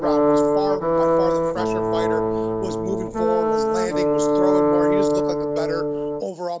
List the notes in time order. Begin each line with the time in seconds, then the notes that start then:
0.00 D3
0.79 E3
1.53 A2
3.13 A3
3.88 D3